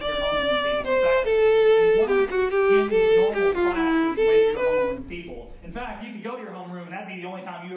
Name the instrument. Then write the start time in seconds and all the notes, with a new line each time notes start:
violin
0.00 D5
0.84 C5
1.24 A4
2.07 G4
2.30 F#4
2.50 G4
2.90 A4
3.34 G4
3.54 F4
3.74 E4
4.16 A4
4.56 B4